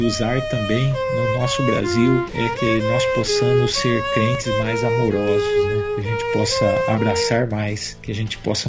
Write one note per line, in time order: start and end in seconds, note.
0.00 0.93 D#5
0.93 1.39 C5
1.39 1.82 C#5
1.82 2.28 F4
2.33 2.55 A#4
2.55 2.78 C#5
2.78 3.25 C5
3.26 3.73 G#4
3.73 4.43 C#5
4.44 4.64 C5
4.64 5.10 A#4
5.10 6.03 G#4
6.04 6.49 A#4
6.49 6.96 C5
6.96 7.43 A#4